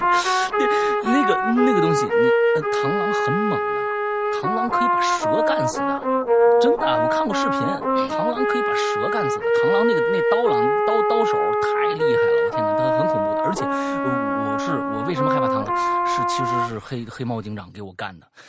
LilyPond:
\new Staff \with { instrumentName = "trombone" } { \time 4/4 \tempo 4 = 115 f'8 fis'8 gis'4 fis'4 gis'4 | ais'4 gis'2.~ | gis'8 fis'8 f'4 dis'4 cis'8 c'8 | ais4 dis'4 cis'4 c'8 dis'8 |
gis'2 ais'2 | gis'2. ais'4 | dis'2 cis'2~ | cis'4 c'4 f'2 | }